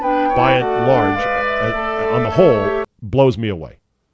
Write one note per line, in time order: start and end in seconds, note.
0.00 0.58 B3
0.00 0.31 D4
0.00 0.28 B4
0.00 0.58 G5
0.28 0.58 E4
0.28 0.57 C#5
0.58 1.12 A3
0.58 0.86 F#4
0.58 2.30 D5
0.58 1.14 F#5
0.90 1.17 D4
1.12 1.70 G#3
1.12 1.74 B4
1.12 1.42 F5
1.46 2.85 E5
1.72 2.85 A3
1.72 2.60 A4
2.30 2.85 C#5
2.60 2.85 G4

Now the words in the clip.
by and large, on the whole, blows me away.